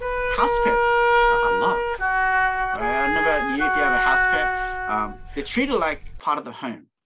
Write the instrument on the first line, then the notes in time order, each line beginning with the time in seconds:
oboe
0.00 B4
0.37 A#4
1.99 F#4
2.79 G#4
3.58 F#4